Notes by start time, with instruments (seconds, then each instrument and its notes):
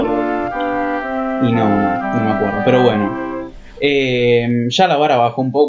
0.00 bassoon D4, clarinet F4, oboe A4, flute F5
0.50 bassoon B3, clarinet D4, oboe G4
1.00 bassoon C4, clarinet C4, flute E5
1.51 bassoon F3, oboe A4, flute F5
1.99 bassoon G3, oboe G4, flute E5
2.51 clarinet B3, flute D5
2.73 flute C5
2.99 bassoon C3, clarinet E4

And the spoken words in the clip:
acuerdo el quinto. Y no, no, no me acuerdo. Pero bueno. Eh, ya la vara bajó un poco.